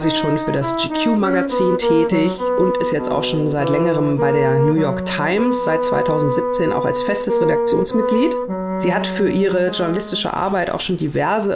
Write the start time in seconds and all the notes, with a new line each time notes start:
0.00 D#4
0.60 E4
0.89 D#4
1.20 C#4
1.48 B3
1.80 A#3
2.10 F#3
2.37 B3
2.95 B2
3.57 E3
4.16 A#3
4.75 F#3
5.34 B3
7.27 A#3
7.88 B3
8.47 F#3
9.65 G#3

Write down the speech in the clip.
sie schon für das GQ-Magazin tätig und ist jetzt auch schon seit längerem bei der New York Times, seit 2017 auch als festes Redaktionsmitglied. Sie hat für ihre journalistische Arbeit auch schon diverse